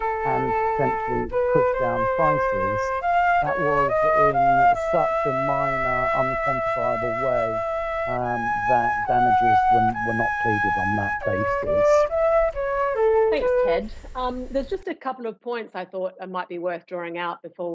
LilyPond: \new Staff \with { instrumentName = "flute" } { \time 4/4 \tempo 4 = 139 a'2. b'4 | c''2. f''4 | cis''4 dis''4 f''4 e''4~ | e''1~ |
e''2. gis''4~ | gis''4 fis''2 gis''4~ | gis''2 cis''4 d''4 | e''4 cis''4 a'4 b'4 | }